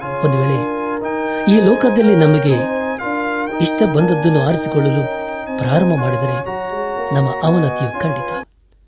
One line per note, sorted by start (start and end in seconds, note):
0.00 0.51 C#3
0.00 1.00 F4
0.00 0.49 C#5
0.00 0.99 G#5
0.49 1.00 D4
0.49 1.48 A#4
1.01 1.49 D#4
1.01 2.00 D#4
1.01 1.49 G5
1.49 1.99 G#3
1.49 2.02 C5
1.49 1.98 G#5
1.98 2.49 A#3
1.98 2.49 A#4
1.98 2.48 C#5
1.98 2.48 G5
2.48 2.98 C4
2.48 2.98 D#4
2.48 2.98 C5
2.48 2.98 G#5
2.98 3.48 D4
2.98 3.49 F4
2.98 5.48 A#4
2.98 3.46 F5
3.46 3.98 D#4
3.46 3.97 D#4
3.46 3.96 G5
3.97 4.47 A#3
3.97 4.46 D4
3.97 4.47 G#5
4.46 5.94 D#4
4.46 4.99 D#4
4.46 5.46 G5
5.00 5.46 C#4
5.46 5.95 C4
5.46 5.98 C5
5.46 6.45 G#5
5.96 6.45 C#4
5.96 6.45 F4
5.96 7.45 C#5
6.45 6.70 F#3
6.45 7.93 F#4
6.45 7.45 A#5
6.70 6.95 G#3
6.96 7.42 A#3
7.42 7.91 B3
7.42 7.95 D#5
7.42 8.43 G#5
7.92 8.42 C#4
7.92 8.42 F4
7.92 8.17 C#5
8.17 8.42 B4